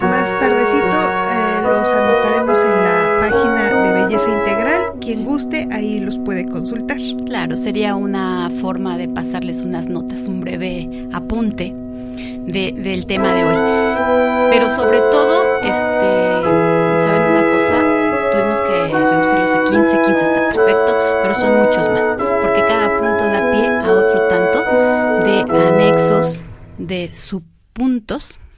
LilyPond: <<
  \new Staff \with { instrumentName = "trumpet" } { \time 4/4 \tempo 4 = 73 cis''2 dis''4 e''4 | fis''4 e''4 dis''2~ | dis''1~ | dis''1 |
e''8 fis''8 g''4 fis''2 | e''2. fis''4 | gis''4 fis''2 e''4 | gis''4 fis''2 e''4 | }
  \new Staff \with { instrumentName = "horn" } { \time 4/4 ais'2 b'2 | ais'4 gis'8 ais'8 b'2~ | b'1~ | b'1 |
a'4 b'4 c''4 b'4~ | b'2 cis''4 b'4~ | b'4 cis''4 b'8 a'8 gis'4~ | gis'4 cis''4 b'8 a'8 gis'4 | }
  \new Staff \with { instrumentName = "trombone" } { \time 4/4 fis'2. gis'4 | cis'8 dis'8 e'4 fis'2~ | fis'1~ | fis'1 |
e'2. dis'4 | gis'2. fis'4 | e'8 dis'8 e'4 dis'4 e'4~ | e'2 dis'4 b4 | }
  \new Staff \with { instrumentName = "tuba" } { \time 4/4 fis8 gis8 fis4 b8 ais8 gis4 | ais8 c'8 cis'4 b2~ | b1~ | b1 |
c'4 b4 a4 b4 | e4 e'8 dis'8 cis'4 dis'4 | e'4 a4 b4 cis'4~ | cis'8 b8 a4 b4 e4 | }
>>